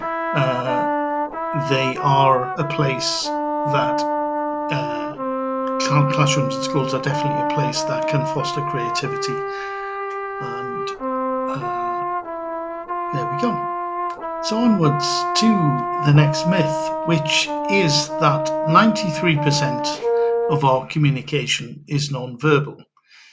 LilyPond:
\new Staff \with { instrumentName = "trombone" } { \time 4/4 \tempo 4 = 93 e'4 d'4 e'4 fis'4 | e'4 d'2. | c'2. d'4 | dis'4 f'4 g'2~ |
g'4 c'4 f'4 e'4 | f'2 e'4 f'4~ | f'4 dis'2 d'4 | dis'2 d'4 ais4 | }